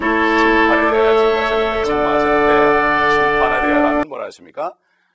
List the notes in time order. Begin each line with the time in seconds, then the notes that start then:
0.00 A3 E4 A4 C#5
0.70 D5
0.92 A4 C#5 E5
1.83 D3 D5 F#5
3.60 D4